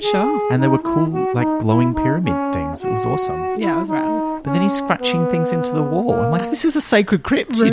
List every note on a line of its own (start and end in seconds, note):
0.00 0.55 G#4
0.55 0.81 D#4
0.81 1.09 E4
1.10 1.36 F#4
1.36 1.63 D#4
1.65 1.92 E4
1.92 2.19 D#4
2.20 2.75 C#4
2.79 3.58 F#4
3.58 3.85 E4
3.85 4.40 D#4
4.41 4.96 C#4
4.97 6.05 B3
6.05 6.60 A#3